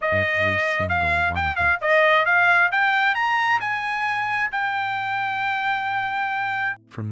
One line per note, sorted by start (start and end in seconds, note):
0.01 0.89 D#5
0.89 1.34 F5
1.35 1.56 G5
1.56 1.78 F5
1.81 2.25 D#5
2.25 2.70 F5
2.71 3.14 G5
3.14 3.59 A#5
3.60 4.50 G#5
4.51 6.76 G5